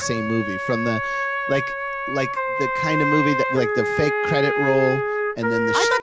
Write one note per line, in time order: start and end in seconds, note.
0.00 2.36 C#5
2.36 3.56 C5
3.56 5.36 G#4
5.42 6.00 A#4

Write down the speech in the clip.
same movie. From the like like the kind of movie that like the fake credit roll and then the I sh- thought